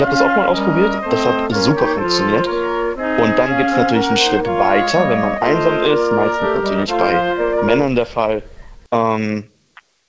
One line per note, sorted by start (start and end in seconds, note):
0.00 0.51 C#4
0.00 1.02 C#4
0.00 0.49 F4
0.00 0.51 F5
0.51 1.03 G3
0.51 1.01 A#4
0.51 1.49 D#5
1.01 1.52 A3
1.01 1.51 C4
1.01 1.50 C5
1.50 2.01 A#3
1.50 1.75 C#4
1.50 1.74 F4
1.50 1.99 C#5
1.75 2.00 D#4
1.75 1.96 G4
1.96 2.97 F4
1.96 2.44 A4
1.96 2.46 C5
2.02 2.48 F3
2.44 2.94 A#3
2.44 2.93 A#4
2.44 2.95 C#5
2.94 3.43 C4
2.94 3.47 D#4
2.94 3.93 G#4
2.94 3.46 D#5
3.45 3.69 C#4
3.45 4.21 C#4
3.45 3.94 F5
3.70 3.93 C4
3.93 4.66 A#3
3.93 4.18 A#4
3.93 4.43 F#5
4.18 4.44 D#4
4.18 4.42 C5
4.43 4.91 F4
4.43 5.40 C#5
4.43 4.92 F5
4.68 4.93 G#3
4.91 5.40 G3
4.91 5.40 A#3
4.91 5.85 D#5
5.40 5.89 A3
5.40 6.37 F4
5.40 5.88 C5
5.85 6.38 A#3
5.85 6.85 A#4
5.85 6.58 D5
6.39 6.61 A3
6.39 6.87 G4
6.61 6.86 G3
6.61 6.86 D#5
6.86 7.09 A3
6.86 7.84 F4
6.86 7.56 C5
6.86 7.36 F5
7.09 7.34 F3
7.36 7.86 A#3
7.36 7.85 D5
7.56 7.80 A#4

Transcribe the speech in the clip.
habe das auch mal ausprobiert, das hat super funktioniert. Und dann gibt es natürlich einen Schritt weiter, wenn man einsam ist, meistens natürlich bei Männern der Fall. Ähm,